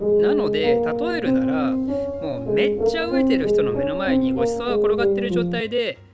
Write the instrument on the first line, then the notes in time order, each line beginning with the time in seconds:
tuba
0.00 G#3
0.62 A#3
1.25 C4
1.87 C#4
2.46 G#3
2.80 A#3
3.11 C4
3.43 G#3
3.74 C#4
4.05 C4
4.37 A#3
4.68 G#3
4.99 G3
5.30 F3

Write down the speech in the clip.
なので例えるならもうめっちゃ飢えてる人の目の前にごちそうが転がってる状態で